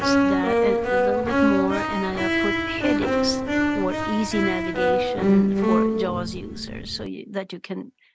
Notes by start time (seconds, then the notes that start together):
0.00 C#4
0.43 A#3
0.84 B3
1.28 C#4
1.70 D#4
2.17 E4
2.80 D4
3.04 C4
3.47 D4
3.90 D#4
4.31 E4
4.74 B3
5.20 G3
5.62 A3